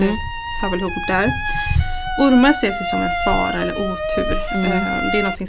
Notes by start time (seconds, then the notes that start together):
0.00 A#5
0.87 G#5
1.79 F#5
2.68 F5
3.57 D#5
4.47 F5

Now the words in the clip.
det hör väl ihop där. Ormar ses ju som en fara eller otur. Mm. Eh, Det är någonting